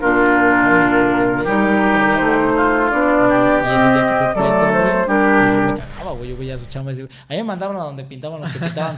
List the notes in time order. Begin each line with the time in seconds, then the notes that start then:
0.00 A#2 D4 F4 A#4
1.44 G3 D#4 G4
2.16 A3 C5
2.56 F4
2.90 B3 D4 D5
3.28 G4
3.62 C4 D#5
4.34 F#3 A3 A4 D5
4.73 C5
5.06 G3 D4 G4 A#4